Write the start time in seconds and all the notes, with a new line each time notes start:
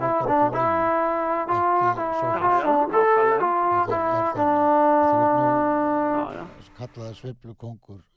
0.00 E4
0.27 D4
0.53 E4
1.47 F4
1.96 E4
2.41 F4
2.63 D4
2.92 A4
3.40 F4
3.90 E4
4.35 D4